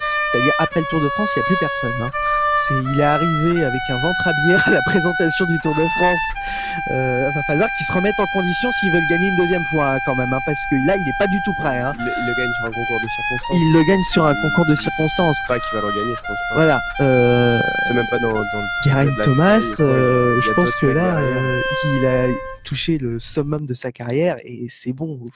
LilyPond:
\new Staff \with { instrumentName = "oboe" } { \time 4/4 \tempo 4 = 85 d''4 cis''2 d''4 | e''4 fis''2. | a''4 g''2.~ | g''1~ |
g''4 f''4 g''8 gis''8 ais''4 | f''4 g''4 dis''4 f''4 | g''2 f''4 dis''4 | d''2 c''2 | }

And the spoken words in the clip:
C'est-à-dire après le Tour de France, il n'y a plus personne. Hein. C'est, il est arrivé avec un ventre à bière à la présentation du Tour de France. Euh, va falloir qu'il se remette en condition s'ils veulent gagner une deuxième fois hein, quand même, hein, parce que là, il n'est pas du tout prêt. Hein. Il, le gagne sur un concours de circonstances. Il le gagne sur un concours de circonstances. Pas qu'il va le gagner, je pense pas. Voilà. Euh, c'est même pas dans, dans le. Geraint Thomas, euh, je pense que là, euh, il a touché le summum de sa carrière et c'est bon.